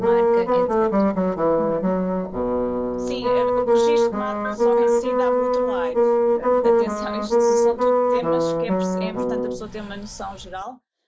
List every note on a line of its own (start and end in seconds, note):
0.00 0.45 A#3
0.45 0.67 B3
0.67 0.90 A3
0.90 1.13 G3
1.15 1.36 F#3
1.36 1.81 E3
1.81 2.27 F#3
2.32 3.21 B2
3.21 3.65 B3
3.65 4.11 A#3
4.11 4.57 G#3
4.57 5.02 A#3
5.02 5.94 B3
5.94 6.39 A#3
6.42 6.62 B3
6.62 6.85 A#3
6.85 7.29 G#3
7.29 7.75 A#3
7.77 8.21 B3
8.21 8.67 E3
8.67 9.12 F#3
9.12 9.58 B2